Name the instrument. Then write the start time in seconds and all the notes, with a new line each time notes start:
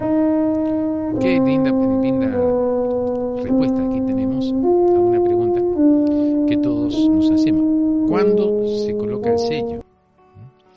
tuba
0.00 D#4
1.15 C4
2.31 B3
3.48 C4
4.62 F4
5.75 D4
6.92 D#4
8.08 G#3
9.22 A#3